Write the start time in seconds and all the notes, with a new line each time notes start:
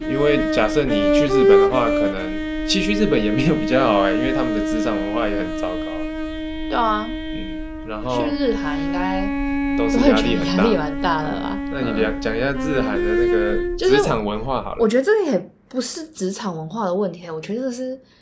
0.00 D#4
0.88 D4
1.28 G4
1.72 D4
2.17 D#4
8.11 C#4
12.53 C4
12.93 F4